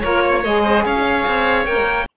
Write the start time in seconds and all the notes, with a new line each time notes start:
0.00 A#3 F4 A#4 C#5
0.23 C#5
0.44 G#3 G#4 D#5
0.62 C5
0.85 C#4 C#5 F5
1.27 C4
1.65 A#3 A#4 G5